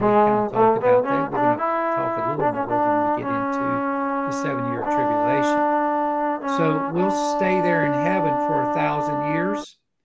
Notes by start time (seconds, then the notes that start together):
0.00 G#3
0.54 A3
0.80 B3
1.03 C#4
1.35 D4
1.58 E4
2.40 D4
2.53 C#4
2.69 D4
3.21 C#4
4.84 D4
6.40 C#4
6.97 D4